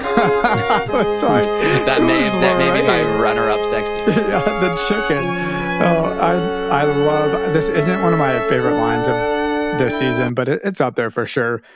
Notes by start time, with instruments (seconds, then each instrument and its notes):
0.00 tuba C#4, trombone F4, viola G#4, violin F5
0.46 trombone F#4, viola A#4
0.87 tuba G#3, trombone G#4, viola C5, violin D#5
4.30 tuba C#4, viola C#5, violin F5
4.75 violin F#5
5.15 tuba F3, trombone C#4, violin G#5
5.59 viola B4
6.01 tuba F#3, viola A4, violin F#5
7.73 tuba A3, violin E5
8.59 trombone D4, tuba D4, violin F#5
9.86 trombone E4, violin G5